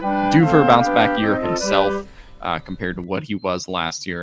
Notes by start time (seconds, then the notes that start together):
0.00 G3 D4 B4 G5
0.39 A3 C4 C5 F5
0.79 B3 D4 G4
1.19 C4 D#4 D#5
1.40 F4 A4
1.59 G3 G4 B4 D5